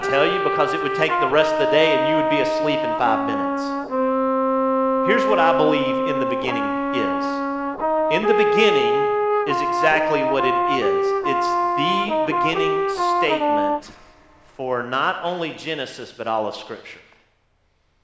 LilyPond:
\new Staff \with { instrumentName = "trombone" } { \time 4/4 \tempo 4 = 139 g'2~ g'8 f'8 dis'4~ | dis'2. cis'4~ | cis'4 c'2.~ | c'2. cis'4~ |
cis'2 dis'4 gis'4~ | gis'2 f'4 dis'4 | f'4 g'4 f'2 | dis'8 f'8 g'4 f'8. dis'16 d'4 | }